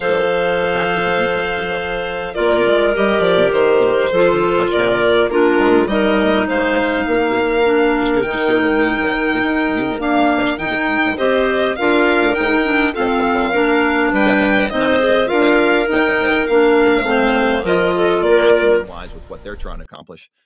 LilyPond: <<
  \new Staff \with { instrumentName = "violin" } { \time 4/4 \tempo 4 = 102 f''1 | d''4 dis''8 d''8 c''2 | d''4 ais'4 dis''4 f''4~ | f''2 g''2~ |
g''4 f''4 g''4 dis''4 | f''4 g''4 f''2 | g''4 dis''4 f''4 g''4 | f''2 dis''4 d''4 | }
  \new Staff \with { instrumentName = "clarinet" } { \time 4/4 c''1 | ais'2. a'4 | ais'4 f'4 ais'4 c''4 | ais'1~ |
ais'2. c''4 | ais'2 a'4 ais'4 | b'4 c''4 ais'2~ | ais'4 c''4 ais'8 a'8 ais'4 | }
  \new Staff \with { instrumentName = "clarinet" } { \time 4/4 a'1 | f'4 g'2 f'4~ | f'4 d'4 dis'2~ | dis'4 d'4 dis'2~ |
dis'4 ais4 dis'4 g'4 | f'4 dis'8 d'8 c'4 d'4~ | d'4 dis'8 gis'8 f'4 dis'4 | d'4 c'4 f'2 | }
  \new Staff \with { instrumentName = "bassoon" } { \time 4/4 f1 | ais8 gis8 g8 f8 dis4 f4 | ais,4 ais8 gis8 g4 gis4 | ais2 dis2 |
dis'4 d'4 dis'4 c'4 | d'4 dis'4 f'4 ais4 | g4 c'4 d'4 dis'4 | ais4 a4 f4 ais4 | }
>>